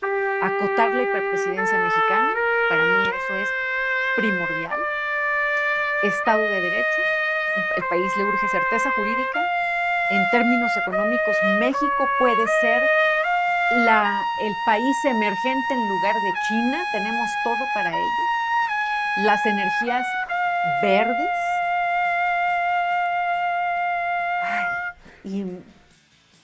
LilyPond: \new Staff \with { instrumentName = "trumpet" } { \time 4/4 \tempo 4 = 77 g'2 a'4 ais'4 | c''2 d''2 | dis''2 c''2 | f''2 dis''4 cis''4 |
dis''4 f''4 ais''2~ | ais''4 gis''2 ais''4 | gis''4. fis''8 f''2~ | f''1 | }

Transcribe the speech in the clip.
Acotar la hiperpresidencia mexicana, para mí eso es primordial. Estado de Derecho, el país le urge certeza jurídica. En términos económicos, México puede ser el país emergente en lugar de China, tenemos todo para ello. Las energías verdes. Ay, y